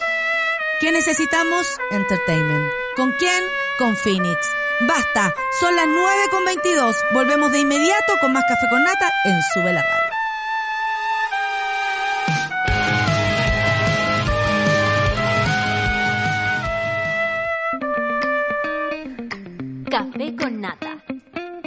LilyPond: \new Staff \with { instrumentName = "trumpet" } { \time 4/4 \tempo 4 = 101 e''4 dis''4 cis''4 b'4~ | b'4 cis''2 d''4~ | d''4 c''2 d''4~ | d''4 e''4 f''4 g''4 |
e''4 a''2 g''4~ | g''4 fis''4 e''2 | d''4. e''8 fis''2 | e''2 d''2 | }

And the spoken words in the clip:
¿Qué necesitamos? Entertainment. ¿Con quién? Con Phoenix. Basta, son las 9 con 22. Volvemos de inmediato con más café con nata en Sube la Radio. Café con nata.